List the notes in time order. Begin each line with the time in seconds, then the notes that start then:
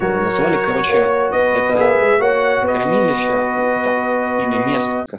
0.00 F#3 F#4 A#4 C#5
0.88 A#3 C#5
1.31 B3 B4 D#5
1.75 A#3 G#4 E5
2.00 G#3
2.19 A#3 F#4 C#5 F#5
2.61 B3 B4
2.67 D#5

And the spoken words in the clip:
мы его называли, короче, это хранилище, там, или несколько